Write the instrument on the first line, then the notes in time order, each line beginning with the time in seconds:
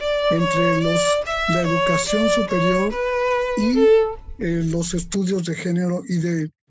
violin
0.00 D5
0.39 C#5
0.80 D5
1.26 E5
1.63 C#5
2.06 D5
2.48 C#5
2.90 B4
3.73 A4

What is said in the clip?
entre los, la educación superior y eh, los estudios de género y de